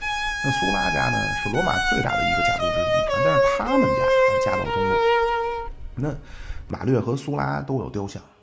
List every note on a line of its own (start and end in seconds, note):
0.00 1.54 G#5
1.54 2.05 F#5
2.09 2.59 F5
2.59 3.08 D#5
3.08 3.60 C#5
3.66 4.64 C5
4.64 5.68 A#4